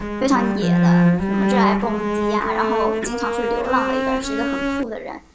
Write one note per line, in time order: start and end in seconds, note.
0.00 0.30 G#3
0.30 0.61 G3
0.61 1.19 F3
1.19 1.80 G3
1.81 2.42 G#3
2.42 3.02 A3
3.05 3.65 A#3
3.65 4.23 C4
4.23 4.83 C#4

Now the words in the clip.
非常野的，什么热爱蹦迪啊，然后经常去流浪的一个人，是一个很酷的人。